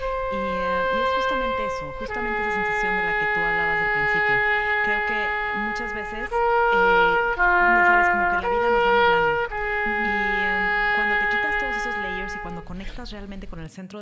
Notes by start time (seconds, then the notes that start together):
0.00 C5
2.08 G#4
6.31 A#4
7.36 F4
8.43 A#4
9.50 G#4